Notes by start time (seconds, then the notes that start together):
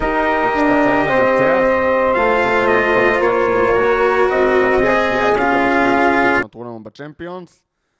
0.00 D#4 G4 A#4 D#5
0.54 D4
1.07 C4 C5
2.13 A3 F4 F5
2.67 D#5
3.19 A#3 C#5
3.74 F#4 A#4
4.29 C4 D#5
4.80 G#4
5.33 C#4 F4 F5